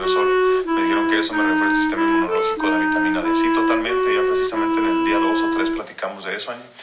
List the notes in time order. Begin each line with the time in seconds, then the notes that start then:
0.00 F#4
0.64 E4
1.29 D#4
1.94 E4
2.27 A4
2.57 D#4
3.21 E4
3.85 F#4
4.51 E4